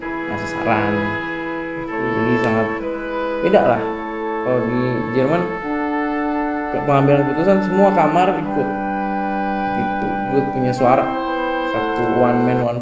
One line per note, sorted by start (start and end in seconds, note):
0.00 1.88 E3
0.00 5.60 E4
0.00 1.86 G#4
0.00 1.88 B4
1.86 2.80 A3
1.86 2.80 A4
1.86 2.79 C#5
2.79 3.74 G#3
2.79 3.73 B4
3.73 5.62 A3
3.73 8.42 A4
3.73 5.61 C#5
5.61 7.48 D4
5.61 10.78 D4
5.61 7.48 F#5
7.48 8.42 F#3
7.48 8.44 A5
8.42 10.76 G3
8.42 10.76 B4
8.42 11.71 G5
10.76 11.22 C4
10.76 12.64 E4
10.76 12.63 C5
11.25 11.72 B3
11.71 12.64 A3
11.71 12.64 F#5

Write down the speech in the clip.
ngasih saran. Oke. Jadi sangat beda lah. Kalau di Jerman pengambilan keputusan semua kamar ikut gitu, ikut punya suara satu one man one